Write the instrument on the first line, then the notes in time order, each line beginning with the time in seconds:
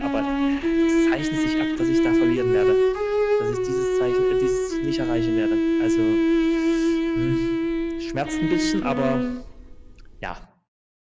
viola
0.00 C#4
0.62 E4
1.17 D#4
1.78 E4
2.36 F#4
2.94 G#4
3.52 F#4
4.70 E4
8.25 D#4
8.82 B3